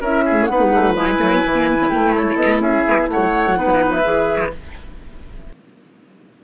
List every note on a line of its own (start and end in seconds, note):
0.00 0.48 C#4
0.00 0.49 E4
0.00 0.24 A#4
0.00 0.45 E5
0.25 0.48 G#4
0.45 0.73 B3
0.45 0.95 D#4
0.45 2.16 B4
0.45 0.92 F#5
0.74 0.94 A3
0.94 1.18 G#3
0.94 3.53 E4
0.94 1.90 G#5
1.21 1.44 F#3
1.44 1.91 E3
1.90 2.35 A3
1.90 2.13 G5
2.16 2.61 A4
2.16 2.36 C#5
2.35 2.58 B3
2.35 2.60 D#5
2.61 2.84 C#4
2.61 3.08 G#4
2.61 3.08 E5
2.87 3.08 B3
3.08 3.55 A3
3.08 3.58 C#5
3.08 3.91 F#5
3.53 4.04 B3
3.53 4.00 D#4
3.53 4.53 B4
3.91 4.50 E5
4.03 4.52 E3
4.03 4.50 G#4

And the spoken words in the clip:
the local little library stands that we have, and back to the schools that I work at.